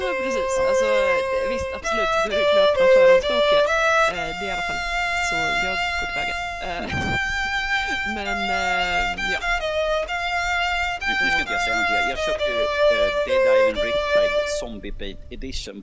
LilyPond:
\new Staff \with { instrumentName = "violin" } { \time 4/4 \tempo 4 = 131 c''1 | e''4 d''4 c''4 d''4 | e''4 f''2.~ | f''2. g''4~ |
g''2 f''2 | g''8 f''8 dis''4 f''2 | g''4 f''4. dis''8 d''4~ | d''4 c''4 d''2 | }